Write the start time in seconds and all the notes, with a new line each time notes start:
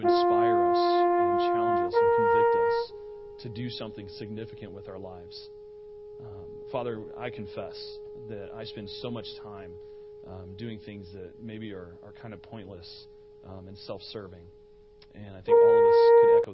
0.03 F4
1.93 A#4
2.88 G#4
15.48 A#4